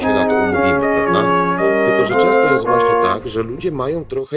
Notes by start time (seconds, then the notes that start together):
0.00 C4 D#4 G#4 G#5
0.28 F#5
0.52 C#4 F5
0.81 D#5
1.06 F3 C#5
1.57 G3 A#4 D#5
2.09 A3 C4 C5 F5
2.63 A#3 F4 A#4 C#5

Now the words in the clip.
się na to umówimy, prawda? Tylko, że często jest właśnie tak, że ludzie mają trochę